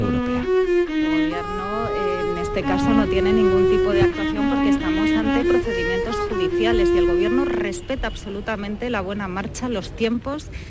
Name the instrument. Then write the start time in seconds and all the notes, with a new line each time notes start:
viola
0.00 B3
0.43 F#4
0.65 F4
0.87 D#4
1.30 G#4
2.62 C#4
3.05 F#4
3.91 F4
4.13 D#4
4.35 C#4
4.80 D#4
5.23 C#4
5.42 F4
5.64 A#4
6.08 G#4
6.31 F#4
6.50 F4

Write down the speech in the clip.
Europea. El Gobierno en este caso no tiene ningún tipo de actuación porque estamos ante procedimientos judiciales y el Gobierno respeta absolutamente la buena marcha, los tiempos